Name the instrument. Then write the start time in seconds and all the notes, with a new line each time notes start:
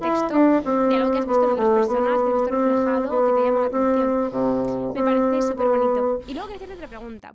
bassoon
0.00 E4
0.31 D4
0.64 C4
1.27 B3
1.56 A3
1.87 B3
2.49 C4
3.08 B3
3.71 C4
4.30 C3
4.95 C4
5.56 B3